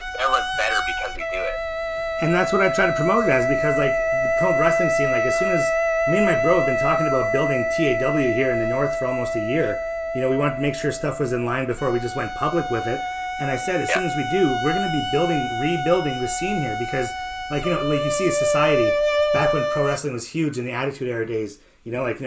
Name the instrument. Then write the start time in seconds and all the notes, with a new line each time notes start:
violin
0.00 F#5
1.19 E5
11.76 F#5
17.63 D5